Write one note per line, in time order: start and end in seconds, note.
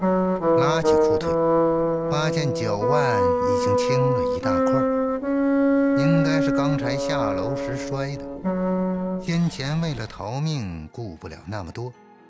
0.00 0.39 F#3
0.39 0.79 E3
0.81 1.20 D#3
1.20 2.78 E3
2.78 4.38 B3
4.41 5.20 C4
5.20 6.79 C#4
6.79 8.39 C#3
8.43 9.23 F#3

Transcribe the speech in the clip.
拉起裤腿，发现脚腕已经青了一大块，应该是刚才下楼时摔的。先前为了逃命，顾不了那么多，